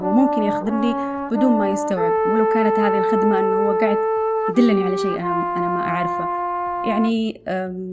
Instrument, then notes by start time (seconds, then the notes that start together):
trombone
0.00 D4
0.68 C#4
1.32 D4
1.96 A4
4.54 G4
5.18 F4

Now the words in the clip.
هو ممكن يخدمني بدون ما يستوعب. ولو كانت هذه الخدمة أنه هو قاعد يدلني على شيء أنا أنا ما أعرفه. يعني